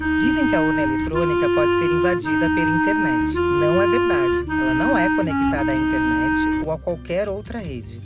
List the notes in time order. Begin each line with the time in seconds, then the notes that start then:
0.00 D#4
1.12 F4
2.22 D#4
3.33 F4
4.46 D#4
5.26 C#4
5.55 D#4